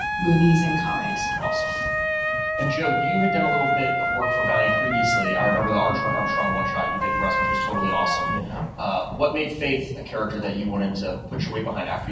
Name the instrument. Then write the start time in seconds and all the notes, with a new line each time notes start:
trumpet
0.00 G#5
1.41 D#5
2.82 F5
4.21 D#5
4.90 F5
5.24 D#5
5.61 C#5
7.00 C5
7.73 C#5